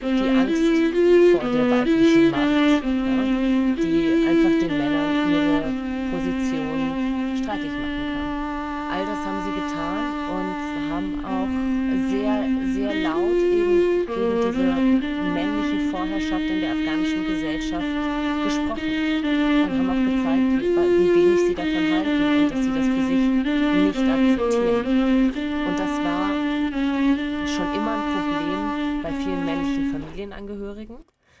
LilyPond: \new Staff \with { instrumentName = "viola" } { \time 4/4 \tempo 4 = 64 c'8 e'8 f'8 b8 e'8 d'8 c'4 | e'4 d'4 c'2 | d'1 | c'4.~ c'16 dis'16 f'4 ais8 c'8 |
d'4 dis'2 d'4 | dis'8 d'8 c'4 f'4 dis'8 d'8 | c'4 d'8 c'8 ais8 c'8 d'4~ | d'8 cis'8 d'2 cis'4 | }